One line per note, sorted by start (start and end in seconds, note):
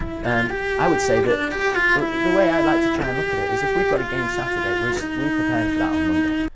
0.00 0.25 E4
0.25 0.50 F4
0.50 1.25 G4
1.26 1.51 D4
1.51 1.75 G4
1.75 1.99 F4
1.99 2.99 E4
3.02 3.96 G4
3.96 4.96 F4
4.99 6.48 D#4